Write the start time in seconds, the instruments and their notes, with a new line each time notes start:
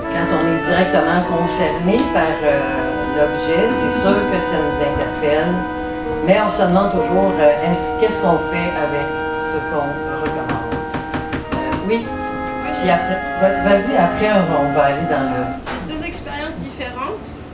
0.00 bassoon C#4, clarinet E4, oboe A4, flute E5
0.59 clarinet D4, bassoon D4, flute F#5
0.91 clarinet E4
1.19 bassoon D#4, clarinet F#4, oboe B4, flute A5
1.81 bassoon E4, clarinet E4, flute G#5
2.39 bassoon B3, clarinet D#4, flute F#5
6.02 bassoon A#3
6.32 bassoon G#3, flute F5
6.93 bassoon A#3, clarinet D4, oboe A#4
7.19 flute F#5
7.52 bassoon D#3, clarinet D#4
8.12 flute G5
11.41 bassoon D#4, flute A#5
12.01 bassoon C4, oboe G#4, flute G#5
12.62 flute F#5
13.19 bassoon C#4, clarinet C#4, flute F5
13.80 bassoon G#3, clarinet C4, flute D#5
14.40 bassoon C#3, clarinet C#4, flute F5
15.00 clarinet C4